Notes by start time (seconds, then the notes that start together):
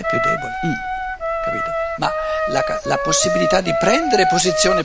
0.02 E5
0.37 F#5
1.19 E5
2.01 D#5
2.82 C#5
3.19 D#5
3.65 E5
4.01 F#5
4.44 D#5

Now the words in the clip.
è più debole. Capito? Ma la, la possibilità di prendere posizione